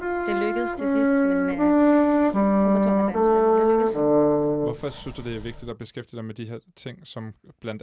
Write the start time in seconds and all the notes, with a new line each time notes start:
0.00 F4
0.77 C#4
1.57 D4
2.33 G3
3.12 A3
3.93 D3